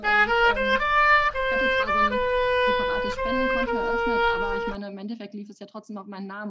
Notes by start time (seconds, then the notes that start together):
0.03 G#4
0.27 A#4
0.55 C5
0.79 D5
1.33 C5
1.86 D5
2.10 B4
3.16 C5
3.67 A#4